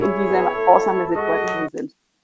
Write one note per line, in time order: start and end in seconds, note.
0.00 0.29 C#4
0.00 1.14 E4
0.00 0.53 G#4
0.00 1.11 C#5
0.29 0.55 B3
0.53 1.12 A3
0.53 1.66 A4
1.13 1.41 G#3
1.13 1.69 F#4
1.13 1.69 D#5
1.41 1.69 F#3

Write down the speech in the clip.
in dieser Ausnahmesituation sind.